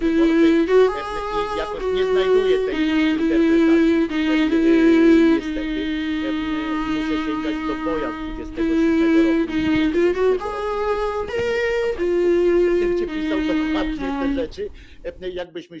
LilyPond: \new Staff \with { instrumentName = "viola" } { \time 4/4 \tempo 4 = 133 e'4. fis'8 gis'2 | fis'2 dis'4 e'4~ | e'4 dis'4 e'2 | dis'1~ |
dis'2. e'4~ | e'4 dis'4 f'8 fis'8 gis'4~ | gis'4 ais'4. f'4.~ | f'4 dis'2 cis'4 | }